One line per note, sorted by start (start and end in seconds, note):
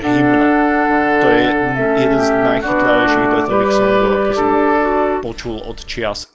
0.00 0.87 D4
0.00 1.76 D4
0.00 2.16 A4
0.00 1.74 F#5
0.88 1.75 D3
1.74 2.63 A3
1.74 2.62 C#4
1.74 2.61 E5
2.16 2.60 G4
2.60 3.05 B3
2.60 3.48 D4
2.60 3.47 F#4
2.60 5.23 D5
3.05 3.48 A3
3.48 4.35 G3
3.48 4.79 G4
3.48 4.36 B4
4.35 5.22 D4
4.35 5.23 A4
4.80 5.24 F#4